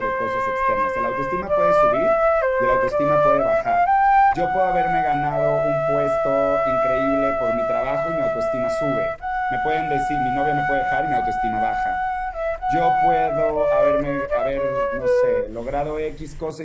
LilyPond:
\new Staff \with { instrumentName = "flute" } { \time 4/4 \tempo 4 = 124 c''2. d''4 | e''4 c''4 d''4 e''8 f''8 | g''4 fis''2 e''4~ | e''1~ |
e''2. fis''4~ | fis''1~ | fis''4. e''8 fis''4. e''8 | d''4 cis''8 d''16 e''16 cis''4 b'4 | }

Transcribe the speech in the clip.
de cosas externas. El autoestima puede subir y el autoestima puede bajar. Yo puedo haberme ganado un puesto increíble por mi trabajo y mi autoestima sube. Me pueden decir, mi novia me puede dejar y mi autoestima baja. Yo puedo haberme, haber, no sé, logrado X cosa